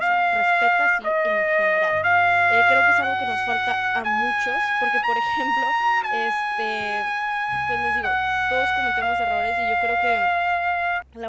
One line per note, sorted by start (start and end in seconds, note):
0.00 1.00 F5
1.03 2.03 D#5
2.03 3.02 F5
3.02 4.02 F#5
4.04 5.03 G#5
5.03 6.03 A#5
6.03 8.03 G#5
8.03 9.01 F#5
9.01 11.01 F5